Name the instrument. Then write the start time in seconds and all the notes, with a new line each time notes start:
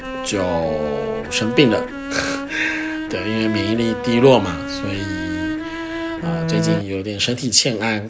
cello
0.00 C4
0.32 B3
0.63 A3
1.26 B3
1.90 C#4
2.47 D#4
3.14 E4
3.75 B3
4.32 C#4
4.97 D#4
5.58 E4
6.21 E3